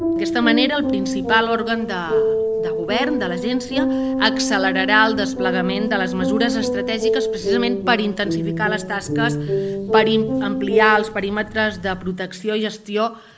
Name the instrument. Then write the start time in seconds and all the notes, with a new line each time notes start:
tuba
0.00 E4
0.41 D4
0.83 C4
1.24 A#3
2.08 A3
2.88 B3
3.70 C4
5.36 B3
6.19 C4
6.60 B3
6.99 A3
7.44 G3
7.82 F#3
8.25 E3
8.62 F#3
9.08 D3
9.46 G3
9.88 A3
10.28 C4
10.69 A3